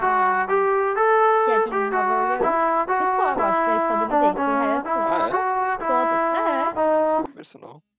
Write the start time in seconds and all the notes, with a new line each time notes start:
0.01 F#4
0.48 G4
0.96 A4
1.71 G4
1.92 F#4
2.42 E4
2.88 F#4
3.38 E4
4.10 D4
4.36 C#4
4.84 E4
5.31 F#4
5.80 E4
6.75 D#4